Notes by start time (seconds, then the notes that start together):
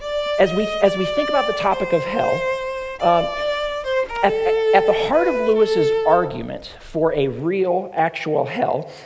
0.00 D5
0.44 D#5
0.84 D5
1.71 C5
2.99 D5
3.84 C5
4.08 A#4
4.27 A4
5.12 B4
5.54 A4